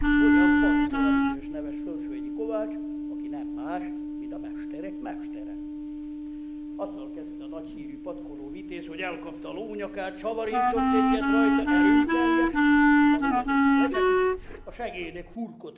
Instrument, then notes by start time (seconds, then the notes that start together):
clarinet
0.01 D4
0.90 C#4
1.35 D4
10.51 B3
10.74 C4
11.18 C#4
11.64 D4
12.06 E4
12.52 D4
13.19 C#4
13.30 B3
13.45 C#4
13.90 F#4